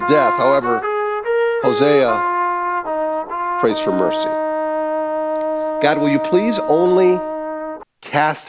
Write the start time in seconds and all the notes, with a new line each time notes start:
0.00 F4
0.62 F#4
0.82 G#4
1.24 A#4
1.62 G#4
2.07 F4
2.85 D#4
3.30 F4
3.69 D#4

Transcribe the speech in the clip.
death. However, Hosea prays for mercy. God, will you please only cast